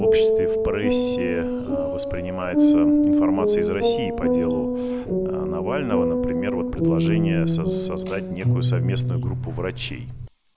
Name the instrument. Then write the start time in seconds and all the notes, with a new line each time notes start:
tuba
0.00 A3
0.82 B3
1.68 C#4
2.52 D4
3.36 G#3
3.79 A#3
4.21 B3
5.09 F#3
5.89 B3
6.78 E3
7.61 F#3
8.43 B2